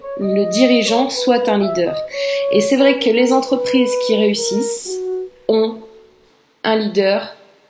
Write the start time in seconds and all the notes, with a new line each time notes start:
0.00 C#5
0.21 D#5
0.87 C#5
1.13 B4
1.60 E5
1.85 D#5
2.10 C#5
2.76 B4
2.99 A#4
3.44 B4
4.35 A#4
4.85 F#4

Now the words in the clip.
le dirigeant soit un leader. Et c'est vrai que les entreprises qui réussissent ont un leader